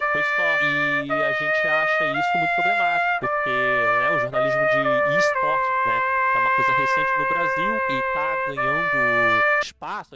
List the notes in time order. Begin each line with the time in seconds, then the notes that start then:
0.00 D5
1.09 D#5
2.13 F5
3.22 D5
4.32 D#5
4.83 D5
5.34 C5
8.56 D5